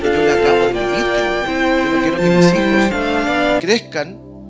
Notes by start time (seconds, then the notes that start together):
0.00 D4 F4 A4 F5
0.39 C4
0.71 A#3 D5 G5
1.45 C4 E4 C5
2.16 F3 F4 A5
2.53 G3 E4 G5
2.90 A3 D4 F5
3.25 B3 D5